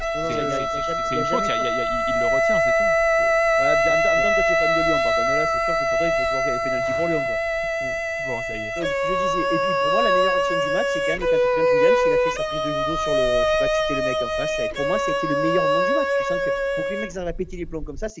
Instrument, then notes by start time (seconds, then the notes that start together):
violin
0.00 E5
8.82 C#5
11.20 B4
12.35 D#5
14.75 C#5